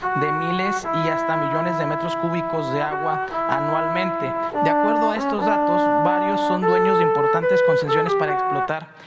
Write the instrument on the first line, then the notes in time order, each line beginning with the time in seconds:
trombone
0.02 F#4
0.84 E4
2.90 F#4
3.30 E4
4.53 D4
5.16 C#4
5.39 D4
6.61 A4
7.41 B4
7.87 A4
8.07 G4
8.27 F#4